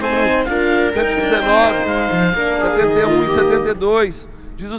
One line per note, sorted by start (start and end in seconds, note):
0.00 0.47 C4
0.00 0.46 D#4
0.00 0.47 C5
0.00 0.44 G#5
0.44 0.94 D4
0.44 0.92 F4
0.44 1.41 A#4
0.44 0.91 F5
0.94 1.19 D#4
0.94 2.35 D#4
0.94 1.87 G5
1.20 1.41 D4
1.41 1.64 C4
1.41 2.34 C5
1.65 1.85 A#3
1.85 2.08 G#3
1.85 2.80 F5
2.11 2.33 F3
2.33 2.79 A#3
2.33 2.80 D4
2.33 2.58 A#4
2.59 3.06 G#4
2.80 3.73 D#3
2.80 3.25 D#4
2.80 3.74 D#5
3.06 3.26 F4
3.25 3.71 A#3
3.25 3.73 G4